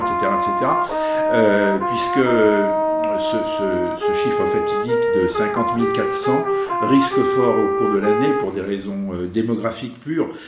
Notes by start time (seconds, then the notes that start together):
0.00 F4
0.91 D#4
1.80 F4
2.24 D#4
4.00 G#4
4.87 A#4
5.34 G#4
5.55 F4
5.79 G4
6.22 G#4
6.44 G4
6.68 F4
7.10 G4
8.03 G#4